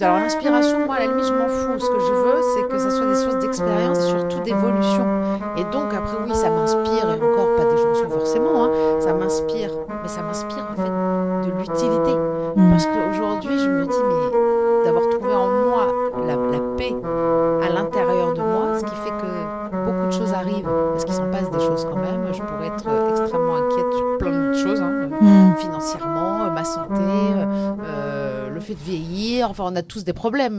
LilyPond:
\new Staff \with { instrumentName = "bassoon" } { \time 4/4 \tempo 4 = 67 dis'8 d'8 c'4 b4 c'4 | f4 g4 gis4 a4 | ais4 dis2 gis4 | fis4 e4 dis'4 cis'8 b8 |
ais4 b4 b,4 e4 | b8 a8 gis4 fis4 e8 fis8 | e8 fis8 gis8 a8 b4 cis'4 | dis'4 e'4 g4 gis4 | }